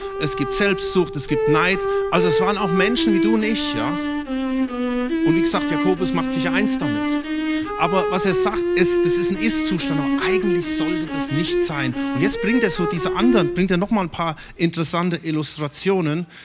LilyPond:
\new Staff \with { instrumentName = "viola" } { \time 4/4 \tempo 4 = 141 g'2. a'4 | g'4 a'4 g'4 e'4 | d'2 c'4 b4 | e'4 d'4 c'2 |
d'4 dis'4 gis'4. fis'8 | f'2 dis'4 cis'4 | fis'8 f'8 dis'4 cis'8 dis'8 f'8 dis'8 | cis'4 ais'4 gis'8 fis'8 f'4 | }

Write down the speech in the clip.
es gibt Selbstsucht, es gibt Neid. Also es waren auch Menschen wie du und ich, ja. Und wie gesagt, Jakobus macht sich eins damit. Aber was er sagt, ist, das ist ein Ist-Zustand, aber eigentlich sollte das nicht sein. Und jetzt bringt er so diese anderen, bringt er nochmal ein paar interessante Illustrationen.